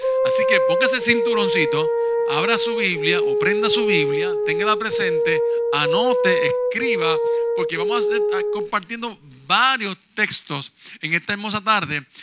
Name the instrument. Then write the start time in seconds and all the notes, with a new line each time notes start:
horn
0.00 C5
0.98 A#4
2.92 G#4
4.89 A#4
5.81 B4
6.77 A#4
7.73 G#4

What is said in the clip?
Así que póngase el cinturoncito, abra su Biblia o prenda su Biblia, téngala presente, anote, escriba, porque vamos a estar compartiendo varios textos en esta hermosa tarde